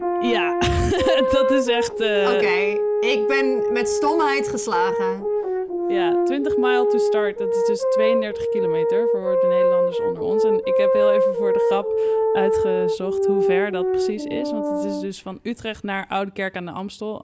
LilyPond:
\new Staff \with { instrumentName = "horn" } { \time 4/4 \tempo 4 = 127 f'2 c''4. ais'8 | gis'1~ | gis'2 ais'4 gis'8 fis'8 | f'4. gis'2 ais'8~ |
ais'8 c''4 ais'2 c''8~ | c''4 ais'8 a'4 c''4. | ais'4 a'2~ a'8 g'8~ | g'4 fis'4 d'2 | }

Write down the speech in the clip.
ja, dat is echt. eh, Oké, ik ben met stomheid geslagen. Ja, 20 mile to start. Dat is dus 32 kilometer voor de Nederlanders onder ons. En ik heb heel even voor de grap uitgezocht hoe ver dat precies is. Want het is dus van Utrecht naar Oudekerk aan de Amstel.